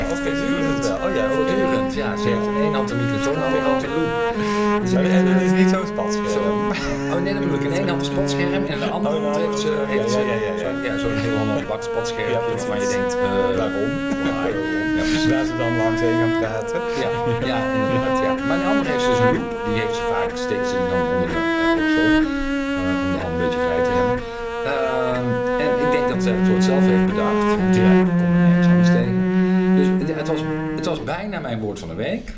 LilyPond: \new Staff \with { instrumentName = "cello" } { \time 4/4 \tempo 4 = 62 cis'4 c'4 gis4 cis'8 c'8 | ais8 gis8 fis4 gis4 cis4~ | cis4 gis2 cis'4 | ais4 b4 cis'4 dis'4 |
e'4 ais4 c'4 cis'8 b8 | ais4 b4 e'8 dis'8 cis'4 | b4 ais4 b4 fis4 | gis8 fis8 f4 fis4 dis4 | }